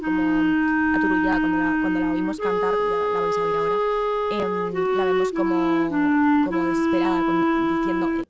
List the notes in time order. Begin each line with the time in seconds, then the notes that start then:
0.00 D#4
2.38 G#4
4.72 F#4
5.32 E4
5.89 D4
6.48 E4